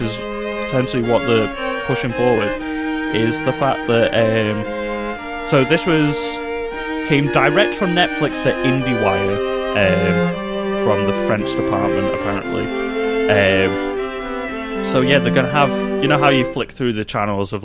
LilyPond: <<
  \new Staff \with { instrumentName = "violin" } { \time 4/4 \tempo 4 = 116 dis''2 f''4 g''4 | gis''4 g''2.~ | g''4 f''2.~ | f''4 g''4 gis''4 g''4 |
gis''4 g''4 dis''4 f''4 | d''2 c''2 | f''2. e''4~ | e''4 d''2 c''4 | }
  \new Staff \with { instrumentName = "violin" } { \time 4/4 c''2 cis''2 | c''4 ais'2. | c''2 ais'2~ | ais'1 |
dis''4 d''4 c''2~ | c''4 b'4 g'2 | f'8 g'8 a'4 g'2 | a'2 g'2 | }
  \new Staff \with { instrumentName = "viola" } { \time 4/4 gis'2. ais'4 | dis'1~ | dis'2 d'2~ | d'4 dis'4 f'4 dis'4~ |
dis'8 f'8 g'2 gis'4 | g'4. f'8 e'4. d'8 | c'2 d'4 c'4~ | c'2 b4 e'4 | }
  \new Staff \with { instrumentName = "cello" } { \time 4/4 gis2 cis'4 c'8 ais8 | c'8 d'8 dis'4 dis4 dis'8 d'8 | c'8 ais8 gis4 ais2~ | ais4 dis'4 d'4 dis'8 d'8 |
c'4 b4 c'4 f4 | g2 c4 c'8 ais8 | a2 b4 c'8 b8 | a8 g8 f4 g4 c4 | }
>>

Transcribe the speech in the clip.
is potentially what they're pushing forward. Is the fact that um, so this was came direct from Netflix to IndieWire um, from the French department apparently. Um, so yeah, they're gonna have you know how you flick through the channels of